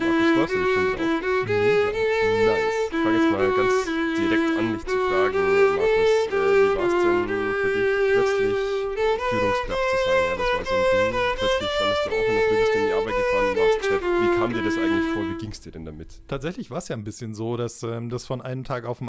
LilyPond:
\new Staff \with { instrumentName = "violin" } { \time 4/4 \tempo 4 = 124 e'4 fis'4 e'8 fis'8 gis'4 | a'2 e'4 fis'4 | e'2 fis'4 g'4 | a'4 g'4 f'4 g'4~ |
g'2~ g'8 a'8 b'4 | c''4. b'8 c''4 b'8 c''8 | d''4 a'2 b'4 | a'8 g'8 f'4 e'2 | }